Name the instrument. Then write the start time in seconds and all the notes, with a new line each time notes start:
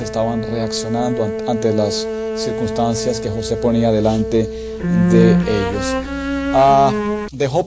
cello
0.00 A3
4.82 F3
5.42 A#3
5.73 C4
6.04 C#4
6.66 G#3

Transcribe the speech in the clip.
estaban reaccionando ante las circunstancias que José ponía delante de ellos. Ah, dejó